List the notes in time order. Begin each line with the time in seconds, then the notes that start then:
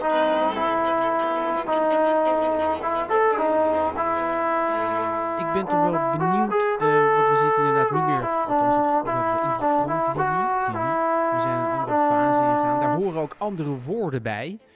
0.00 D#4
0.55 E4
1.66 D#4
2.82 E4
3.09 A4
3.37 D#4
3.96 E4
5.66 D4
5.91 E4
6.20 F#4
6.50 G#4
6.80 A4
7.92 F#4
8.22 E4
8.48 D4
9.06 E4
9.60 D4
9.87 E4
10.17 F#4
10.74 E4
11.88 D4